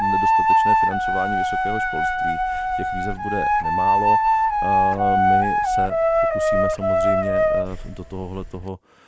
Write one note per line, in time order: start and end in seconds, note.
0.00 0.90 A5
0.90 3.15 F#5
3.17 3.62 G#5
3.63 4.49 A5
4.49 4.95 G#5
4.97 5.42 F#5
5.42 5.64 G#5
5.64 5.87 F#5
5.89 6.30 E5
6.30 6.75 D#5
6.80 7.22 E5
7.22 7.68 D#5